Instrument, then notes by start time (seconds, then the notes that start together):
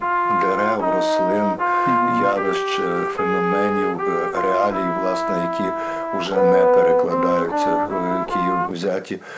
trombone
0.00 F4
0.79 D#4
1.59 F4
2.36 G4
3.17 G#4
3.98 G4
4.34 F4
4.72 E4
6.33 B3
7.07 C4
7.50 D4
7.89 E4
8.29 F4